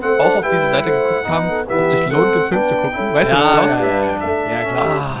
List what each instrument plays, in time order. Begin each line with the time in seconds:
0.00 tuba A3, trombone C4, horn C5, trumpet F#5
0.19 trombone D4
0.42 tuba G3, trombone E4, horn B4, trumpet G5
0.82 tuba A3, horn C5, trumpet F#5
1.23 tuba B3, trombone D#4, horn B4
1.48 horn A4
1.66 tuba E3, trombone B3, horn G4, trumpet E5
2.07 tuba A3, trombone C4, horn A4, trumpet F#5
2.50 tuba B3, trombone D4, horn B4, trumpet G5
2.92 tuba C#4, trombone E4, horn A4
3.36 tuba D4, trombone D4, trumpet F#5
3.76 tuba G3, horn B4, trumpet E5
4.02 trumpet F#5 G5
4.19 tuba A3, horn A4, trumpet E5
4.62 trombone C#4
4.81 horn G4